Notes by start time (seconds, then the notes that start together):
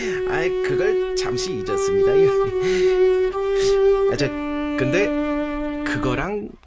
0.00 F#4
1.67 G4
2.48 F#4
3.32 G4
4.17 D4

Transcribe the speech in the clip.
아, 그걸 잠시 잊었습니다. 예. 아, 저, 근데, 그거랑